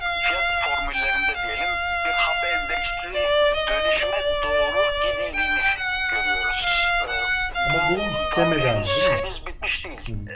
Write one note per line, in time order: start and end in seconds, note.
0.00 0.88 F5
0.93 1.34 G5
1.34 3.11 F5
3.13 3.53 D5
3.53 3.97 D#5
3.99 5.32 D5
5.33 5.76 G5
5.76 6.62 F#5
6.62 7.06 F5
7.07 7.51 F#5
7.54 7.96 F5
7.96 8.85 D#5
8.85 9.29 C#5